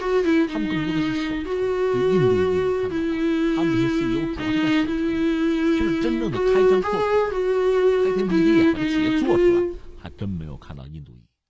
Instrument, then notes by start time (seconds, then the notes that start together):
viola
0.00 F#4
0.24 E4
0.48 D#4
1.45 F#4
2.90 E4
4.39 D#4
4.86 E4
6.33 F#4
6.82 G#4
7.31 F#4
8.30 E4
8.75 D#4
9.25 F4